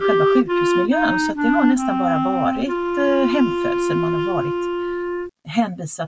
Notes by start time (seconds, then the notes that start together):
0.00 G4
0.46 F4
0.88 D#4
1.34 D4
1.75 C4
2.66 F4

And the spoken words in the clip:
själva sjukhusmiljön så att det har nästan bara varit eh, hemfödsel man har varit hänvisa